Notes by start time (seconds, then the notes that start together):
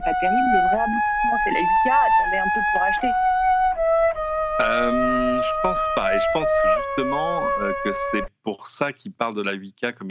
0.00 F#5
0.76 G#5
1.49 A5
2.24 G#5
2.99 F#5
3.76 E5
4.14 D#5
6.00 E5
6.39 D#5
6.76 C#5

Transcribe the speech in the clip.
pas terrible. Le vrai aboutissement, c'est la 8K. Attendez un peu pour acheter. Euh, je pense pas. Et je pense justement euh, que c'est pour ça qu'ils parlent de la 8K comme